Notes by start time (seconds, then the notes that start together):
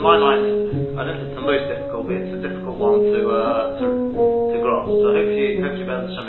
0.00 G#3
0.71 C#3
1.40 C#4
2.07 F#3
2.78 G#3
3.45 C#4
3.79 B3
4.15 A#3
4.86 G#3
5.55 F#3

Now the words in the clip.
my mind, I don't think it's the most difficult, but it's a difficult one to uh, to to grasp. So hopefully, hopefully, Ben Hashem